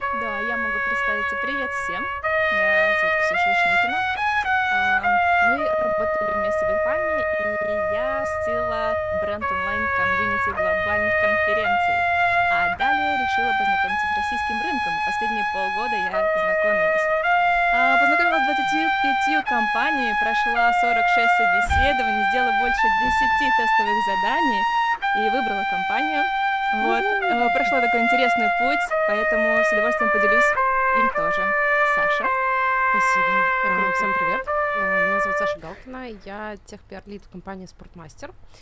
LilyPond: \new Staff \with { instrumentName = "trumpet" } { \time 4/4 \tempo 4 = 54 cis''2 dis''4 f''8 fis''16 gis''16 | fis''8 f''8 dis''2.~ | dis''8 cis''4 dis''4 f''4 g''8~ | g''8 gis''2 dis''4 f''8~ |
f''8 g''4 gis''4 f''4 g''8~ | g''8 a''4 ais''4 g''4.~ | g''8 f''4. dis''4 d''8 c''8 | d''4 c''2 d''4 | }